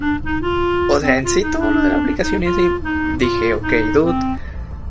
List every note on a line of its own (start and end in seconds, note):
0.00 0.20 D4
0.23 0.41 D#4
0.41 1.00 F4
1.00 1.20 C4
1.23 1.40 F4
1.40 1.58 D#4
1.58 2.18 D4
2.20 2.40 D#4
2.43 2.81 F4
2.81 3.19 D#4
3.19 3.59 F4
3.59 3.99 D#4
4.01 4.38 C4